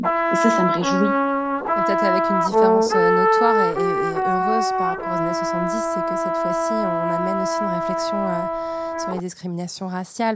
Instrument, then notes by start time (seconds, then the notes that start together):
trombone
0.04 E4
0.81 C#4
1.67 E4
2.50 A3
2.89 A4
3.75 G4
4.15 F#4
4.99 E4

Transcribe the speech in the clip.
et ça, ça me réjouit. Peut-être avec une différence euh, notoire et, heureuse par rapport aux années 70, c'est que cette fois-ci, on amène aussi une réflexion euh, sur les discriminations raciales.